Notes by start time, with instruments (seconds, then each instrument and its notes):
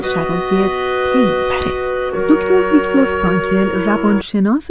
0.00 double bass B3, clarinet F#4 B4, oboe D#5
2.12 double bass F#3, clarinet A#4, oboe C#5
3.70 clarinet E4